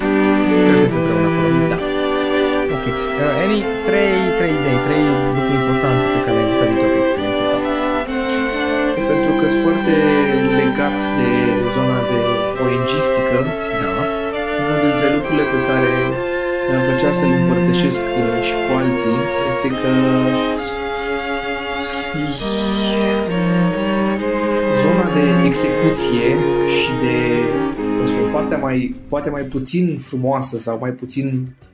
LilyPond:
<<
  \new Staff \with { instrumentName = "violin" } { \time 4/4 \tempo 4 = 67 g'8 a'8 b'4 d''4 e''4 | f''2 e''4 d''8 c''8 | d''8 e''8 fis''4 g''2~ | g''4 d''4 e''2 |
f''4 g''4 a''2 | f''4 cis''4 dis''4 f''4~ | f''4 dis''4 cis''4 c''4 | cis''8 c''8 ais'2 gis'4 | }
  \new Staff \with { instrumentName = "violin" } { \time 4/4 d'4 g'2. | a'4 g'2.~ | g'4 c''2 b'8 a'8 | b'2 c''4 e''4 |
d''4 c''2.~ | c''4 ais'4 gis'2~ | gis'4 ais'2 gis'4~ | gis'2~ gis'8 g'8 dis'4 | }
  \new Staff \with { instrumentName = "viola" } { \time 4/4 b4 e'4 d'4 c'4~ | c'4 d'4 c'8 d'8 e'4 | d'4 c'8 d'8 e'4 d'8 c'8 | d'4 g'2 a'4~ |
a'4 g'4 f'2~ | f'2 dis'4 cis'4~ | cis'4 ais4 dis'2 | cis'8 dis'8 f'4 dis'8. cis'16 c'4 | }
  \new Staff \with { instrumentName = "cello" } { \time 4/4 g8 fis8 e4 b4 ais4 | a4 b4 c'2 | b4 a4 g2~ | g2 c'4 cis'4 |
d'4 e'4 f'4 f4 | a4 ais4 c'4 cis'4~ | cis'4 g4 f8 g8 gis8 g8 | f8 dis8 cis4 dis4 gis,4 | }
>>